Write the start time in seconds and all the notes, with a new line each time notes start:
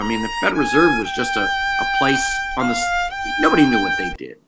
0.00 A#5
0.55 G#5
1.03 G5
2.59 F5
3.10 G5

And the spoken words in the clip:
I mean, the Federal Reserve was just a, a place on this. Nobody knew what they did.